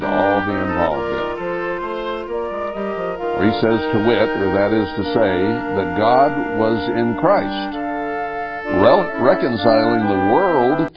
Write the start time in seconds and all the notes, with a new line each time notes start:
0.00 G3 D4 G4 A#4
0.46 C4 D#4 D#5
0.67 A4
0.89 A#3 F4 A#4 D5
1.16 D#3
1.36 F3 A4 C5
1.80 A3 C5
2.27 A#3 A#4 D5
2.50 G#3
2.71 G3 G4 D#5
2.95 F3
3.17 D#3 F4 F5
3.40 D3
3.64 D#3 D#4 G5
4.98 A#3 D4 F5
7.27 G3 G5
7.71 D3 A4 F5
8.63 D4 F4 D5
9.07 C#4 E4 E5
9.53 D4 F5
9.98 B3 G4 G5
10.45 C4 E5
10.66 B3 D4